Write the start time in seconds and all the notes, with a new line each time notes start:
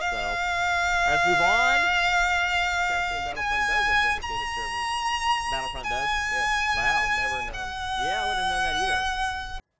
0.00 F5
3.36 G#5
4.21 A#5
5.83 G#5
7.53 F#5